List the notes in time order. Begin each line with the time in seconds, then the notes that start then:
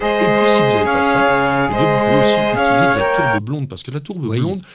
0.00 G#3 G#4 C5 D#5
0.84 C#4 C#5 F5
1.28 C#3
1.70 G#3 C5 D#5
2.54 C#4 C#5 F5
2.98 A#3 A#4 G5